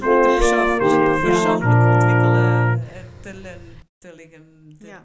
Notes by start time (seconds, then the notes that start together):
0.00 A3 C4 F4 C5
0.38 A#3 D5
0.78 D#3 G4 C5
1.21 F3 A3 F4
1.40 D#4
1.60 A#2 F3 D4 A#4